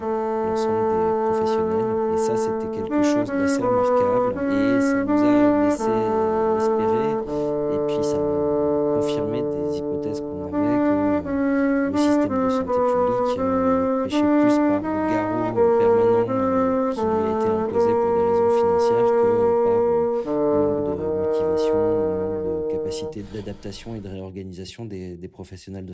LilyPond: \new Staff \with { instrumentName = "bassoon" } { \time 4/4 \tempo 4 = 83 a1 | d'8 cis'8 b4 cis'4 d'4 | a2 d2~ | d2~ d8 d'4 cis'8~ |
cis'8 d'8 c'8 b4 c'4 d'8~ | d'8 dis'4 ais4 c'4 a8~ | a8 ais2.~ ais8 | d4 dis2. | }